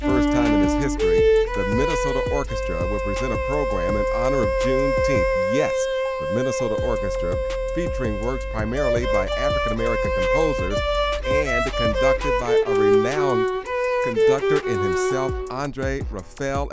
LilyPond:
\new Staff \with { instrumentName = "violin" } { \time 4/4 \tempo 4 = 123 d'2 a'4 b'4~ | b'4 c''2.~ | c''1~ | c''1~ |
c''2 d''8 c''8 d''4 | c''2 d''4 c''8 e''8 | d''8 c''8 b'8 a'8 g'4 fis'4 | b'4 a'8 g'8 fis'2 | }